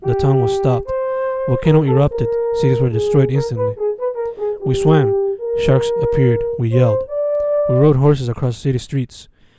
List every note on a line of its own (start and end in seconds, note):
0.02 0.85 G4
0.85 1.64 C5
1.64 1.85 A#4
1.87 2.08 A4
2.10 2.91 A#4
2.91 3.33 G#4
3.34 3.55 A#4
3.55 3.76 B4
3.76 3.97 G#4
3.98 4.15 B4
4.15 4.35 A#4
4.37 4.58 G#4
4.60 5.38 G4
5.38 6.63 A#4
6.70 7.08 C5
7.08 7.91 D5